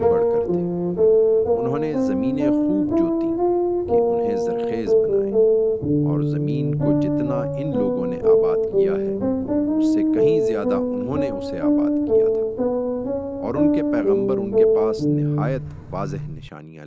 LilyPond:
\new Staff \with { instrumentName = "tuba" } { \time 4/4 \tempo 4 = 124 ais4 f4 a4 ais4 | c'4 d'4 e'4 f'4 | ais2 a8 g8 a4 | d2 d'4 cis'4 |
b4 a4 g4 c'8 d'8 | dis'4 a4 b4 cis'4 | d'4 a4 b4 cis'4 | d'4 g4 a4 d4 | }